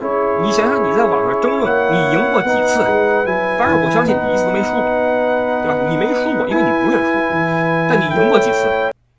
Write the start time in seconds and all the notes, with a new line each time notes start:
0.00 C#4 E4 G#4 C#5
1.62 A#3 C#5 F#5
2.43 B3 D#4 B4
2.86 G#3
3.25 F#3 E4 G#5
3.66 E3
4.05 B3 D#4 F#5
6.50 E4 G#5
7.30 E3
8.10 A3 C#5 G5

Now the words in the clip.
你想想你在网上争论，你赢过几次？当然，我相信你一次都没输过，对吧？你没输过，因为你不认输。但你赢过几次？